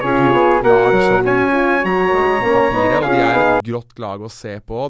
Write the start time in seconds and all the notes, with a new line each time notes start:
0.00 C#4 F4 G#4 C#5
0.32 B3
0.61 A#3 F#4 A#4 F#5
0.91 F#3
1.25 C#4 C#5 G#5
1.52 F4
1.80 F#3 F#4 A#5
2.12 G#3
2.43 A#3 C#4
2.71 B3 D#4
3.01 C#4 F4 G#4 F5
3.32 B3 D#4